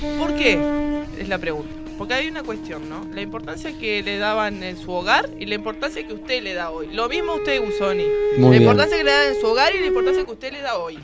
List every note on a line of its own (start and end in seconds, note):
0.00 1.04 D4
1.04 7.10 D#4
7.10 9.72 G#4
9.72 10.25 F#4